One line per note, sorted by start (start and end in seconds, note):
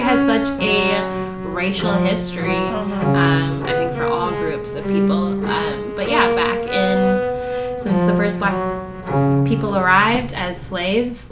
0.00 0.59 C#4
0.59 1.80 F#3
1.82 2.42 F3
2.44 3.02 F#3
3.02 3.63 C#3
3.66 3.95 B3
3.95 4.24 A#3
4.24 4.82 G#3
4.82 5.43 G3
5.45 6.06 G#3
6.07 6.66 A#3
6.66 7.88 B3
7.88 8.48 F3
8.48 9.08 F#3
9.09 9.70 C#3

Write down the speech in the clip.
has such a racial history. Mm-hmm. Um. I think for all groups of people. Um. But yeah, back in since the first black people arrived as slaves,